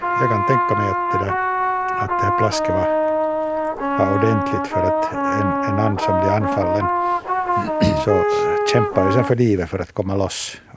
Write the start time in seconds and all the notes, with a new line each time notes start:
0.01 F4
1.28 F#4
2.08 F4
2.50 D#4
3.79 C#4
4.70 D#4
5.12 C#4
6.00 D#4
6.39 C#4
6.60 D#4
6.80 F4
7.27 F#4
7.46 F4
7.66 D#4
8.07 G#4
8.92 C#4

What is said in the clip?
jag kan tänka mig att det, där, att det här plasket var, var ordentligt för att en, en and som blir anfallen så kämpar ju sen för livet för att komma loss.